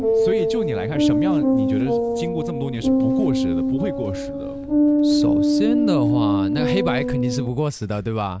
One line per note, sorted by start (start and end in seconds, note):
0.00 0.94 A3
0.94 1.41 D4
1.41 1.85 C4
1.85 2.79 A#3
2.83 3.76 C4
3.76 4.68 C#4
4.68 6.56 D4
6.56 7.50 B3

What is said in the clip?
所以就你来看，什么样你觉得经过这么多年是不过时的，不会过时的？首先的话，那黑白肯定是不过时的，对吧？